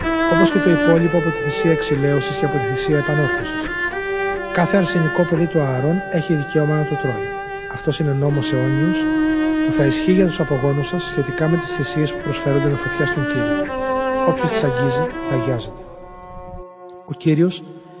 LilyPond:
\new Staff \with { instrumentName = "cello" } { \time 4/4 \tempo 4 = 123 e'4 d'4 a'2 | g'2 f'4 dis'8 f'8 | g'4 f'2 g'4~ | g'1~ |
g'4 dis'2.~ | dis'4 f'2.~ | f'4 e'4 f'4 d'4 | c'4. b16 a16 b4 e'4 | }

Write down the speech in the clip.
όπως και το υπόλοιπο από τη θυσία εξηλαίωσης και από τη θυσία επανόρθωσης. Κάθε αρσενικό παιδί του Ααρών έχει δικαίωμα να το τρώει. Αυτός είναι νόμος αιώνιος που θα ισχύει για τους απογόνους σας σχετικά με τις θυσίες που προσφέρονται με φωτιά στον κύριο. Όποιος τις αγγίζει θα αγιάζεται. Ο κύριος